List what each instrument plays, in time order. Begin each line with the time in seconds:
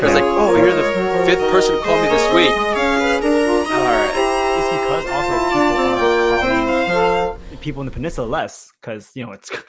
0.00 bassoon C#3, saxophone F4, viola G#4, violin C#5
0.45 bassoon A#3, viola A#4
0.70 bassoon G#3
0.92 bassoon F#3, saxophone F#4
1.12 bassoon F3
1.39 bassoon D#3, violin D#5
1.83 bassoon G#3, saxophone G#4, viola C5
2.09 bassoon A#3, viola C#5
2.28 bassoon C4, viola D#5
2.55 bassoon G#3
2.73 bassoon C#4, viola C#5, violin F5
3.00 viola B4
3.21 bassoon D4, viola A#4, violin A#5
3.42 saxophone F4
3.65 bassoon D#4, saxophone F#4, viola D#5
3.92 viola C#5
4.12 bassoon E4, saxophone G4, viola C5
5.04 bassoon F4, saxophone F4, violin A5
5.30 bassoon E4
5.50 bassoon D4, viola D5
5.76 bassoon C4
5.95 bassoon A#3, violin G5
6.40 bassoon C4, saxophone E4, viola C5
6.67 violin F5
6.86 bassoon F3, saxophone A4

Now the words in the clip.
Yeah. was like, oh, you're the fifth person to call me this week. Like, all right. It's because also people are calling people in the peninsula less because you know it's